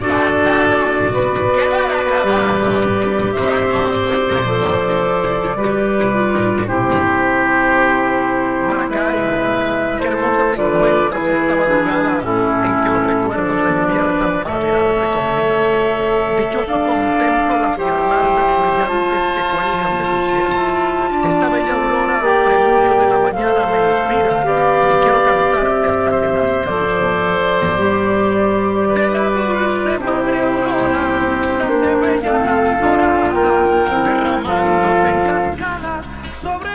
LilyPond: <<
  \new Staff \with { instrumentName = "flute" } { \time 4/4 \tempo 4 = 54 d''2. e''8 d''8~ | d''2 c''2 | e''4 c''8 d''8 b'4 a'4 | d''4 e''2 f''4 |
g''4 a''2. | g''4 f''2 e''4 | d''2. c''4~ | c''4 f''4 g''4 f''4 | }
  \new Staff \with { instrumentName = "oboe" } { \time 4/4 a'4 b'2 c''4~ | c''4 b'4 g'2 | b'4 a'8 b'8 gis'4 e'4 | a'8 b'8 cis''2 d''4 |
c''2. d''4~ | d''4 c''4 d''4. c''8~ | c''2 b'4 g'4~ | g'4 a'4 ais'4 a'4 | }
  \new Staff \with { instrumentName = "clarinet" } { \time 4/4 fis'2 g'2 | a'4 g'8 f'8 e'2~ | e'4. f'8 e'8 d'8 cis'4 | d'4 a'2. |
g'4 f'2. | g'4 a'4 g'2 | a'4 g'4. f'8 e'4~ | e'8 d'8 c'8 f'4 e'8 f'4 | }
  \new Staff \with { instrumentName = "bassoon" } { \time 4/4 d'4 b4 g4 c'4 | f4 g4 c2 | gis4 a8 d8 e4 a,4 | f4 a2 d'4 |
e'4 f'4. e'8 d'8 c'8 | ais4 a4 b4 c'4 | f4 g2 c4 | c'8 ais8 a8 d'8 ais8 c'8 f4 | }
>>